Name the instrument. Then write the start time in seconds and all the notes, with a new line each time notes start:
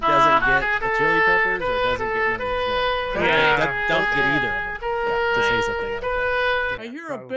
oboe
0.01 E4
0.40 F#4
0.60 G#4
0.80 A4
1.60 B4
1.98 A4
2.39 B4
3.20 A#4
3.59 G#4
4.81 A#4
6.02 B4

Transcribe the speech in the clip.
doesn't God. get the chili peppers or doesn't get no means no. Right. Don't- Yeah. don't- don't Both get and. either of them Yeah. to say something like that. yeah, I hear probably.